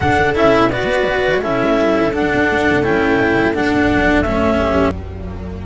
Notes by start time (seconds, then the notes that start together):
0.00 D4 A4 F#5
0.35 C#4 E4 E5
0.69 B3 F#4 B4 D5
1.41 C#4 E4 A4 E5
2.12 D4 F#5
2.82 C#4 E4 G5
3.53 D4 F#5
4.21 A3 C#4 E5
4.58 G4